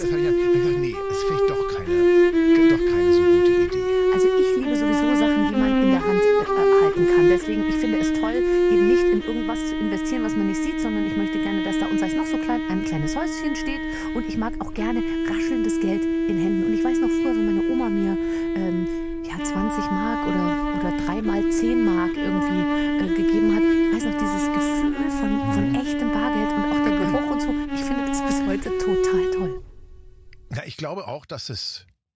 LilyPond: \new Staff \with { instrumentName = "viola" } { \time 4/4 \tempo 4 = 65 f'4 g'4 f'8 e'8 f'4 | fis'4 d'4 c'8 gis'8 g'8 f'8 | dis'4 f'4 dis'2~ | dis'1 |
e'1~ | e'4 d'2 e'4 | d'4 e'4 d'4 cis'4 | d'2 cis'4 fis'4 | }